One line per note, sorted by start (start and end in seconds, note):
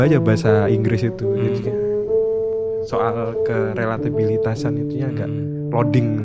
0.01 0.42 E3
0.44 0.62 A3
0.62 0.83 G3
0.83 1.21 F#3
1.21 1.62 G3
1.65 2.06 G#3
2.07 2.89 A3
2.91 3.32 A#3
3.32 3.53 A3
3.53 3.72 G3
3.72 3.93 F#3
3.96 4.12 D3
4.12 4.53 A3
4.56 5.77 D3
5.77 6.19 D4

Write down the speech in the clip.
aja bahasa Inggris itu. Hmm. jadi kayak soal kerelatabilitasan itunya agak loading.